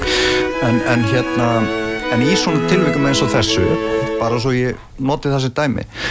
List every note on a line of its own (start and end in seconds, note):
0.00 0.51 D#4
0.00 0.51 F#4
0.00 0.98 B4
0.00 0.50 F#5
0.51 0.76 E4
0.51 1.99 E4
0.51 1.50 G#5
0.77 1.01 D#4
1.01 1.24 C#4
1.01 1.99 C#5
1.24 1.48 B3
1.50 2.01 A3
1.50 2.46 F#5
1.99 2.47 B3
1.99 2.48 D#4
1.99 2.20 B4
2.20 2.44 A4
2.46 2.97 E3
2.46 2.96 B3
2.46 2.95 G#4
2.46 3.45 E5
2.95 3.46 G#3
2.95 4.44 E4
2.95 3.45 B4
3.46 4.45 A3
3.46 4.45 A4
3.46 4.45 C#5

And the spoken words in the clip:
En, en hérna en í svona tilvíkum eins og þessu bara svo ég noti þessi dæmi